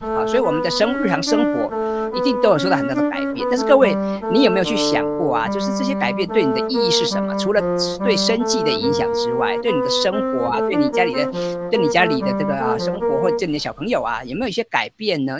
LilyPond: \new Staff \with { instrumentName = "bassoon" } { \time 4/4 \tempo 4 = 143 a4 b4 cis'4 d'4 | a4 b4 cis'4 d'8 cis'8 | b8 a8 g4 a4 d4~ | d4 g2 a4 |
ais4 g4 f4 g4 | a4 ais2 b4 | c'4 a8 d'8 ais8 c'8 f4 | ais8 a8 g4 a8 f8 ais4 | }